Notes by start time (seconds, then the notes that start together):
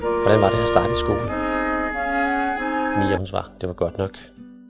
0.00 A#3 F4 A#4 D5
1.27 C4 D#4 G#4 D#5
1.92 C#4 F5
2.24 F#5
2.56 C4 D#4 G#5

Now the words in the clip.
hvordan var det at starte i skole? Mia hun svarer, det var godt nok.